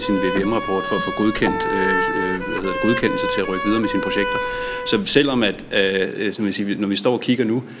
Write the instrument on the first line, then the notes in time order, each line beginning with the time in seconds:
oboe
0.00 B4
0.42 C#5
1.41 A4
2.39 B4
2.63 C5
3.02 B4
3.43 C#5
3.81 B4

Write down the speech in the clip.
sin VVM-rapport for at få godkendt, øh, øh, hvad hedder det, godkendelse til at rykke videre med sine projekter. Så selvom at, øh, som jeg siger, når vi står og kigger nu,